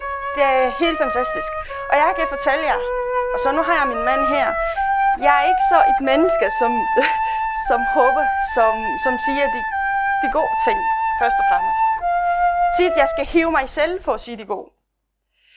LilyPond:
\new Staff \with { instrumentName = "flute" } { \time 4/4 \tempo 4 = 145 cis''2 dis''2 | cis''2~ cis''8 b'4.~ | b'8 cis''4 dis''4 e''4 g''8~ | g''8 fis''4 g''4 e''4 a''8~ |
a''2~ a''8 g''4.~ | g''8 a''2. g''8~ | g''4 a''2 g''4 | a''4 f''2 e''4 | }